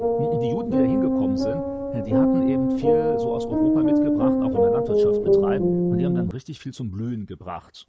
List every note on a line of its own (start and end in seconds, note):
0.00 0.70 A#3
0.71 1.38 C4
1.38 2.08 C#4
2.10 2.80 C4
2.83 3.51 A#3
3.51 3.83 D#4
3.83 4.18 D4
4.19 4.54 C4
4.54 4.87 A#3
4.87 5.22 G#3
5.25 5.58 G3
5.58 6.28 F3